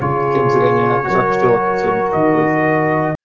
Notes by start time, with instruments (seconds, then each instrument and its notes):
0.00 tuba C#3, trombone F4, horn G#4, trumpet C#5
1.04 tuba F#3, trombone F#4, horn A#4
2.12 tuba D#3, trumpet D#5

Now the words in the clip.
ficamos a ganhar, já com o aconteceu a mesma coisa.